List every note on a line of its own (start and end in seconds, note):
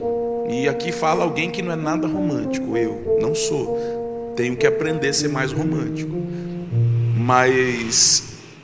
0.00 1.82 A#3
1.82 2.12 D#4
2.13 2.43 D4
2.44 2.71 C4
2.71 3.02 A#3
3.05 3.64 A3
3.64 4.56 A#3
4.57 4.86 A3
4.86 5.16 A#3
5.16 5.47 D3
5.52 6.11 D#3
6.11 6.70 F3
6.70 7.31 A#2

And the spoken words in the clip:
E aqui fala alguém que não é nada romântico, eu não sou. Tenho que aprender a ser mais romântico. Mas